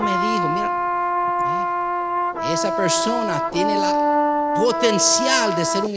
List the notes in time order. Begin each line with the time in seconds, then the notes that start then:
0.00 F4
2.35 E4
3.52 D4
4.68 E4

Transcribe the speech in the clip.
me dijo, mira, ¿eh? esa persona tiene la potencial de ser un